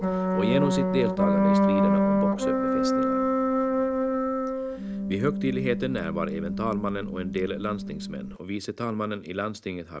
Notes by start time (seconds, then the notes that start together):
0.00 F#3
1.16 G3
2.37 C4
4.76 G3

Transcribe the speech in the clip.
och genom sitt deltagande i striderna om Boxö befästningar. Vid högtidligheten närvar även talmannen och en del landstingsmän och vice talmannen i landstinget har